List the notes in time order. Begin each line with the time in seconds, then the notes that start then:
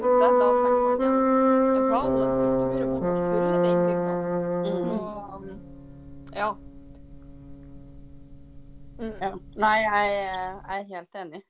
0.00 B3
0.97 C4
2.00 C3
3.00 F3
4.98 C#3